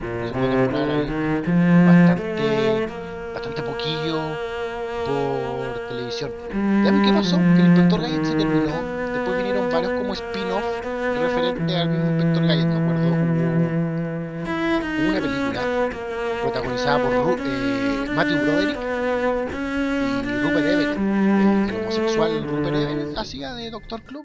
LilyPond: \new Staff \with { instrumentName = "cello" } { \time 4/4 \tempo 4 = 83 ais,8 c8 d8 dis8 f4 a4 | ais1~ | ais4 g4 f4 dis4 | b2 ais4 b4 |
e1 | e'8 dis'8 cis'8 b8 ais4 b4 | cis'4 d'4 b4 cis'4 | d'4 g4 a4 d4 | }